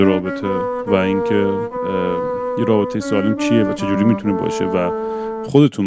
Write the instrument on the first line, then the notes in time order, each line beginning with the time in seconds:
bassoon
0.00 D4
0.24 C#4
0.42 B3
0.85 A#3
1.70 B3
2.98 C#4
3.36 D4
3.77 G3
4.24 A3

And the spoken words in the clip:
رابطه و اینکه یه رابطه سالم چیه و چجوری می‌تونه باشه و خودتون